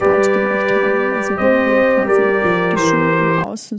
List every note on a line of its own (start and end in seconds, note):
0.00 1.37 G3
0.00 3.44 G4
0.00 1.35 B4
0.00 1.37 D5
1.37 2.07 C4
1.37 2.06 C5
1.37 2.06 D#5
2.06 2.41 G3
2.06 3.44 A#4
2.06 2.76 D5
2.43 2.77 F3
2.76 3.44 E3
2.76 3.44 C5